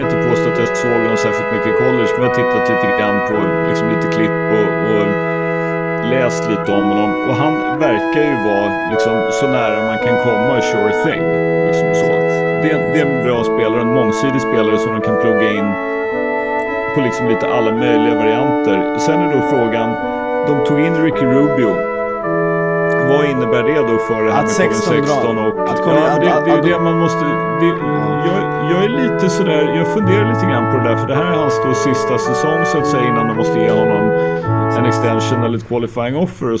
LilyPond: <<
  \new Staff \with { instrumentName = "trumpet" } { \time 4/4 \tempo 4 = 54 e''2 dis''4 e''4~ | e''2 fis''4 gis''4 | fis''2 e''2 | cis''4. d''8 e''2 |
fis''2. e''4 | d''4 cis''2 d''4 | cis''4 b'2 a'4 | cis''4 d''8 cis''8 b'4 a'4 | }
  \new Staff \with { instrumentName = "horn" } { \time 4/4 b'1~ | b'1 | cis''4 b'8 a'8 gis'2 | e'2 a'2~ |
a'2 b'2 | gis'4 a'2.~ | a'2 gis'4 e'4 | a'2 gis'4 e'4 | }
  \new Staff \with { instrumentName = "trombone" } { \time 4/4 gis'2 fis'4 gis'4~ | gis'2 fis'4 e'4~ | e'4 dis'4 b2 | a4. b8 cis'8 d'8 e'8 cis'8 |
d'2. e'4~ | e'2. d'4 | e'4 fis'4 e'8 d'8 cis'4 | e'4 fis'4 b4 cis'4 | }
  \new Staff \with { instrumentName = "tuba" } { \time 4/4 e8 fis8 gis8 a8 b4 e4~ | e2 dis'4 e'4 | a4 b4 e2 | a2~ a8 b8 cis'8 a8 |
d'4. cis'8 b8 a8 gis4 | e4 a4 gis4 fis4 | e4 d4 e4 a,4 | a8 gis8 fis8 d8 e4 a,4 | }
>>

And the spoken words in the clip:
inte påstå att jag såg honom särskilt mycket i college. Men jag har tittat lite grann på liksom lite klipp och, och läst lite om honom. Och han verkar ju vara liksom så nära man kan komma sure thing. Liksom så. Det, är- det är en bra spelare, en mångsidig spelare som de kan plugga in på liksom lite alla möjliga varianter. Sen är då frågan, de tog in Ricky Rubio. Vad innebär det då för det här Att med Colin 16 drar. 16 och... Att Colin- ja, det, det är ju det man måste... Det, Ja. jag, jag är lite sådär, jag funderar lite grann på det där. För det här är hans då sista säsong så att säga innan de måste ge honom en extension eller ett qualifying offer. Och